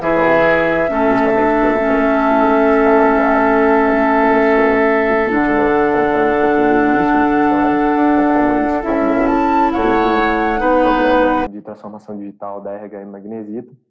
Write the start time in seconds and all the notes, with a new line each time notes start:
0.00 E3 E4 G#4 E5
0.87 A3 C#4 A4
1.33 D4
1.77 C#4
5.28 D3 D4 F#5
7.95 D4
8.82 C#4 E4 E5
9.26 A5
9.72 A3 C#5 F#5
10.57 B3 D#4 B4